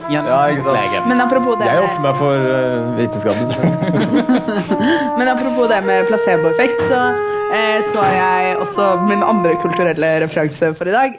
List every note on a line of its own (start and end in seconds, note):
0.00 0.58 E4
0.59 2.33 F4
2.33 4.66 D#4
4.67 5.23 D4
5.23 5.81 D#4
5.82 6.99 A#4
6.99 8.74 G#4
8.74 9.91 F4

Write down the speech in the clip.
gjennomsnittslege. Men apropos det Jeg ofrer meg for uh, vitenskapen. selvfølgelig. Men apropos det med placeboeffekt, så eh, så jeg også min andre kulturelle referanse for i dag.